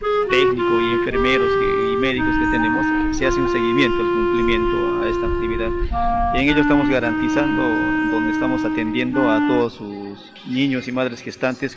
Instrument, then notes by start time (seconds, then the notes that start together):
clarinet
0.01 G#4
0.26 F#4
0.55 F4
1.11 G4
2.14 D#4
3.20 F4
5.89 A#3
6.44 D4
6.98 D#4
9.09 D4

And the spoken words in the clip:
técnico y enfermeros y médicos que tenemos, se hace un seguimiento, el cumplimiento a esta actividad. Y en ello estamos garantizando, donde estamos atendiendo a todos sus niños y madres gestantes